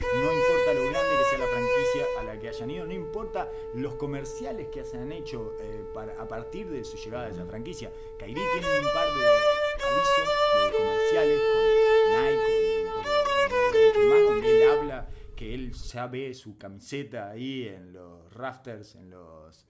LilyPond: \new Staff \with { instrumentName = "violin" } { \time 4/4 \tempo 4 = 129 b'2 cis''4 b'4~ | b'4 a'2.~ | a'1~ | a'1~ |
a'2 b'8 cis''8 d''4~ | d''4 cis''4 d''4 a'4~ | a'1 | d''8 cis''8 b'8 a'8 gis'4 a'4 | }